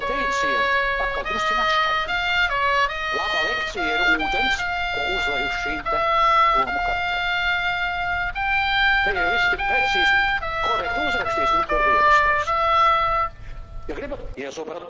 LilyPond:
\new Staff \with { instrumentName = "oboe" } { \time 4/4 \tempo 4 = 144 cis''2. dis''4~ | dis''4 f''4 cis''4 dis''4~ | dis''4 f''4 g''4 f''4~ | f''2 e''2 |
f''1 | g''2 f''4 g''4~ | g''4 e''4 f''4 e''4 | d''2 e''2 | }